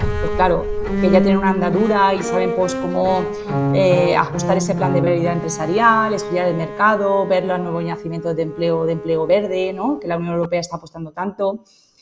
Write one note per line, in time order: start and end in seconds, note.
0.00 0.86 G#3
0.87 1.74 G3
1.75 2.19 G#3
2.20 2.61 A#3
2.61 3.04 C4
3.06 3.49 G#3
3.49 3.91 C#3
3.91 4.35 D#3
4.35 4.78 F3
4.78 5.21 C#3
5.21 10.43 G#3